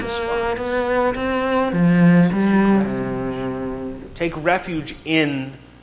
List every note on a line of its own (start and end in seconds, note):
0.00 0.57 A#3
0.57 1.14 B3
1.15 1.72 C4
1.72 2.30 F3
2.32 2.84 G3
2.84 3.99 C3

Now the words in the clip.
despise. So take refuge. Take refuge in